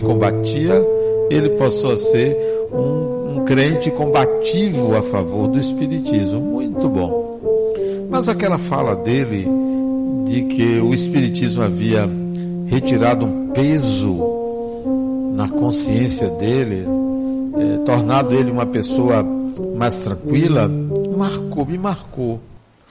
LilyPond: \new Staff \with { instrumentName = "tuba" } { \time 4/4 \tempo 4 = 89 a,4 a4 gis4 a4 | b4 c'8 b8 a4 b4 | c'4 d'4 c'8 ais8 a8 g8 | f4 ais4 c'2 |
f2. c'4 | cis'8 c'8 ais4 c'4 d'8 c'8 | ais4 c'4 d'4 b4 | c'4 fis4 d4 g4 | }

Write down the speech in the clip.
combatia, ele passou a ser um, um crente combativo a favor do espiritismo. Muito bom. Mas aquela fala dele de que o espiritismo havia retirado um peso na consciência dele, é, tornado ele uma pessoa mais tranquila, marcou, me marcou.